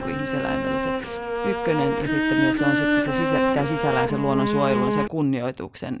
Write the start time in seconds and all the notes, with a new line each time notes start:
0.00 C4
1.03 A#3
2.05 D#4
2.57 D4
3.06 C4
3.60 A#3
4.09 G#3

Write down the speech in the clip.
kuin ihmiseläimellä se ykkönen. Ja sitten myös se on sitten se sisä, pitää sisällään sen luonnon suojelun ja sen kunnioituksen,